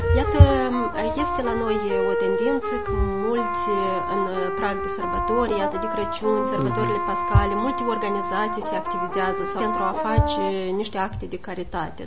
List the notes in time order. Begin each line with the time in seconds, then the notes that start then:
0.00 A#4
0.24 G#4
0.47 G4
0.72 F4
0.93 D#4
1.17 F4
1.43 G4
1.66 G#4
1.89 A#4
2.61 G#4
2.85 G4
3.35 F4
4.34 G4
4.99 F4
5.49 E4
5.59 D4
5.73 E4
6.22 C4
6.68 F4
8.63 D#4
8.85 F4
9.11 G4
9.57 F4
9.95 D#4
10.06 D4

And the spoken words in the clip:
Iată, este la noi o tendință că mulți în prag de sărbători, iată de Crăciun, sărbătorile uh-huh. pascale, multe organizații se activizează sau pentru a face niște acte de caritate.